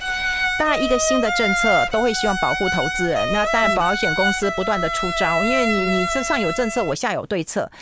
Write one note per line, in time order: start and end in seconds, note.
0.00 0.63 F#5
0.65 1.25 D#5
1.25 1.89 F5
1.91 3.14 F#5
3.14 3.46 D#5
3.46 3.77 E5
3.80 4.41 F#5
4.41 6.94 E5